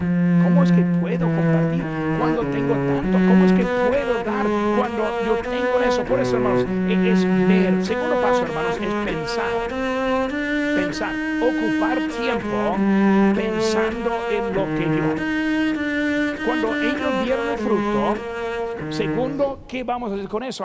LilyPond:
\new Staff \with { instrumentName = "cello" } { \time 4/4 \tempo 4 = 99 f2 e4 dis4 | cis4 fis4 b8 ais8 gis4 | ais4 b4 b,4 fis4~ | fis4 b4 ais8 gis8 ais4 |
c'4 d'4 dis'2 | ais8 gis8 g4 a4 ais4 | dis4 dis'4 d'4 dis'8 d'8 | c'8 ais8 gis4 ais4 dis4 | }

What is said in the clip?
¿Cómo es que puedo compartir cuando tengo tanto? ¿Cómo es que puedo dar cuando yo tengo en eso? Por eso, hermanos, e, es ver. Segundo paso, hermanos, es pensar. Pensar. Ocupar tiempo pensando en lo que vio. Cuando ellos vieron el fruto, segundo, ¿qué vamos a hacer con eso?